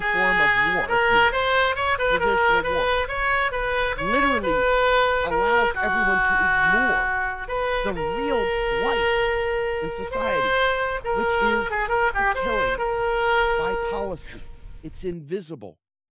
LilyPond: \new Staff \with { instrumentName = "oboe" } { \time 4/4 \tempo 4 = 136 gis'2 ais'4 c''4 | cis''8 b'8 ais'4 b'4 cis''4 | b'4 cis''4 b'2 | ais'4 fis'2.~ |
fis'4 b'4 ais'2~ | ais'2. c''4~ | c''4 ais'4. gis'8 ais'8 g'8 | c''4 ais'2. | }